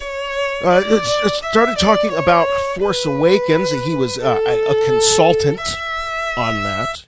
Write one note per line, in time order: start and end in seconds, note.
0.00 0.68 C#5
0.69 1.39 D5
1.42 1.75 E5
1.75 2.08 D5
2.08 2.78 C#5
2.80 4.19 B4
4.19 5.57 A4
5.57 6.95 E5